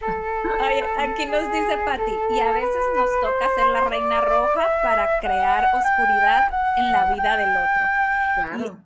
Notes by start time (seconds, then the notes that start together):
0.01 A4
1.27 G#4
1.97 A4
2.60 B4
3.24 C5
3.90 D5
4.56 E5
5.23 F#5
5.84 G5
6.50 F#5
7.16 G5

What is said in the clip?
aquí nos dice Patti, y a veces nos toca ser la reina roja para crear oscuridad en la vida del otro. Claro.